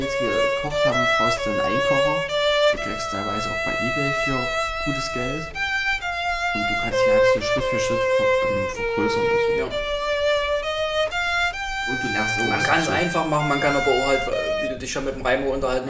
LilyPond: \new Staff \with { instrumentName = "violin" } { \time 4/4 \tempo 4 = 130 cis''4. d''8 e''4 cis''4~ | cis''4 d''4 e''2~ | e''1 | g''4 f''2 c''4 |
d''8 c''2~ c''8 ais'4~ | ais'4 d''2 dis''4 | f''4 g''2.~ | g''4 f''2 dis''4 | }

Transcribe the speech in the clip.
jetzt gekocht haben, brauchst du einen Einkocher. Du kriegst teilweise auch bei Ebay für gutes Geld. Und du kannst dich halt so Schritt für Schritt ver, ähm, vergrößern. Also. Ja. Und du lernst Man kann es einfach machen, man kann aber auch halt, wie du dich schon mit dem Raimo unterhalten